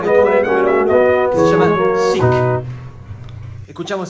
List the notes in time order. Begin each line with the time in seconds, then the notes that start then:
0.00 G#3 B3 B4 D#5
0.24 E5
0.43 A#3 C#4 F#4 F#5
0.66 E5
0.88 B3 D#5
1.34 E3 G#4 C#5
1.57 A#3
1.65 G#3
1.73 F#3 A#3 F#4
2.19 B2 D#4 B4